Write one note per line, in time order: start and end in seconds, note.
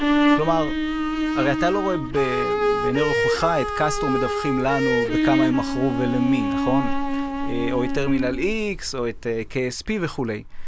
0.00 0.39 D4
0.39 2.11 D#4
2.15 2.95 G#4
2.95 3.37 A#4
3.39 4.68 G#4
4.68 5.08 A#4
5.08 5.51 D#4
5.51 8.51 C#4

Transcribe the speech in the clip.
כלומר, הרי אתה לא רואה בעיני רוחך את קסטרו מדווחים לנו בכמה הם מכרו ולמי, נכון? אה, או את טרמינל X, או את אה, KSP וכולי.